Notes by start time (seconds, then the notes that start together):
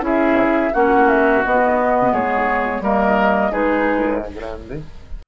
0.00 C#4 E4 G#4 E5
0.73 A#3 C#4 F#4 F#5
1.08 E5
1.44 B3 D#5
2.12 G#3 G#4 C#5
2.81 G3 A#3 A#4 D#5
3.51 G#3 D#4 G#4 B4